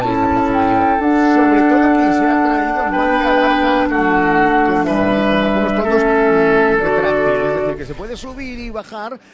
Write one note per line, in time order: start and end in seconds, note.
0.00 0.98 C#4
0.00 0.99 E4
0.00 2.91 A4
0.00 0.48 A5
0.53 1.01 G5
0.99 2.92 D4
0.99 5.83 D4
0.99 2.91 F#5
2.91 3.89 B3
2.91 3.88 B4
2.91 3.87 G5
3.89 4.85 A3
3.89 4.86 F#4
3.89 4.84 F#5
4.84 5.83 G3
4.84 5.83 B4
4.84 6.77 E5
5.83 6.80 A3
5.83 6.81 C#4
5.83 7.77 A4
6.79 7.76 D3
6.79 7.77 F#4
6.79 7.75 D5